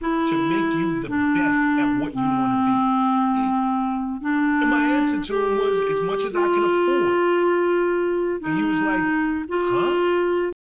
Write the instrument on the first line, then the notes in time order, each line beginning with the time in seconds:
clarinet
0.01 E4
1.07 D4
2.11 C4
4.21 D4
5.28 G4
6.32 F4
8.40 D#4
9.48 F4